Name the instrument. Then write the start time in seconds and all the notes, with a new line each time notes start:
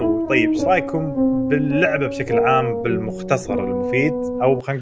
tuba
0.00 E4
0.25 D#4
0.58 C#4
1.15 C4
1.69 C#4
2.29 A#3
2.87 F#3
3.48 B3